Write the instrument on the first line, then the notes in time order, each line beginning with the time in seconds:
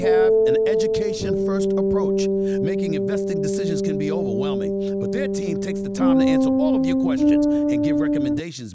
tuba
0.00 A3
1.21 G3
5.98 C4
7.17 D4